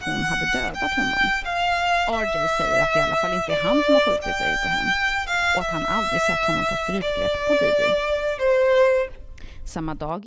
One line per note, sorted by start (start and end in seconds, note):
0.00 0.70 F#5
0.74 1.44 G5
1.44 2.12 F5
2.12 3.49 E5
3.49 4.18 D5
4.21 5.26 G5
5.26 5.60 F5
5.60 7.00 E5
7.01 8.38 D5
8.38 9.08 C5